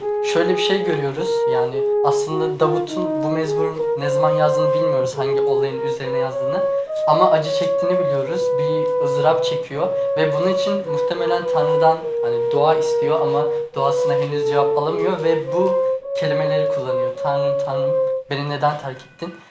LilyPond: \new Staff \with { instrumentName = "horn" } { \time 4/4 \tempo 4 = 105 gis'2 ais'4 gis'4 | fis'8 f'8 dis'4 gis'8 ais'8 c''4~ | c''4 gis'4 ais'8 b'8 cis''4 | dis''4 cis''4. b'4.~ |
b'4 cis''2 b'8 ais'8 | b'4 ais'2. | b'4 a'4 gis'8 ais'8 c''4 | cis''4. c''8 cis''4 c''4 | }